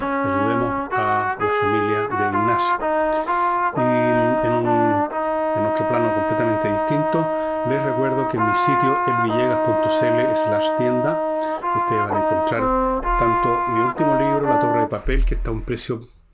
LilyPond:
\new Staff \with { instrumentName = "trombone" } { \time 4/4 \tempo 4 = 129 cis'2 fis'4 gis'4~ | gis'8 fis'8 f'4 dis'4 f'4 | dis'2 d'4 dis'4~ | dis'1~ |
dis'2 f'2 | dis'1~ | dis'4 f'4 dis'4 c'4 | f'2 dis'4 d'4 | }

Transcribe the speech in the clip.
Ayudemos a la familia de Ignacio. Y en, un, en otro plano completamente distinto, les recuerdo que en mi sitio elvillegas.cl slash tienda, ustedes van a encontrar tanto mi último libro, La Torre de Papel, que está a un precio